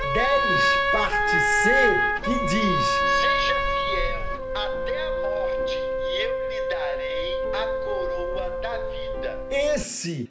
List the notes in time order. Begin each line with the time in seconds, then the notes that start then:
0.00 C#5
1.10 G#4
2.22 C#5
4.38 C5